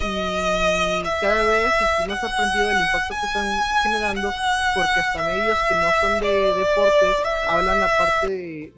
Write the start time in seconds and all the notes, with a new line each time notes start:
0.00 D#5
1.04 E5
2.09 F#5
3.10 G#5
4.16 F#5
5.17 E5
6.23 D5
7.24 E5